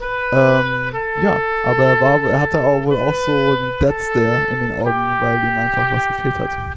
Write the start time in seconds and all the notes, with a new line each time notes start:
0.00 B4
0.92 A4
2.90 B4
3.88 A4
4.84 G4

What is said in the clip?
Ähm, ja, aber er war, er hatte auch wohl auch so einen Dead Stare in den Augen, weil ihm einfach was gefehlt hat.